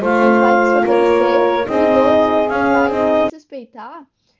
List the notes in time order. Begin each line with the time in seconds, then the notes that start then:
0.00 A3 F4 C5 F5
0.83 A#3 A#4 C#5
1.64 C4 D#4 G#4 D#5
2.48 C#4 F5
2.88 C4 D#4 D#5